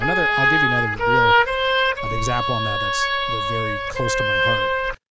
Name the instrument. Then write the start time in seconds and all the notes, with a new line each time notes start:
oboe
0.00 G#4
0.99 A#4
1.45 C5
1.96 C#5
3.94 C5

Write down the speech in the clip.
Another, I'll give you another real an example on that. That's the very close to my heart.